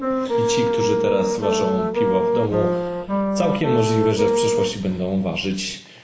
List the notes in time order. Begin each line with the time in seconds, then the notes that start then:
0.00 C4
0.28 A#3
1.40 A3
1.93 A#3
2.50 F3
3.07 G3
3.61 A3
4.15 A#3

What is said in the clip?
I ci, którzy teraz ważą piwo w domu, całkiem możliwe, że w przyszłości będą ważyć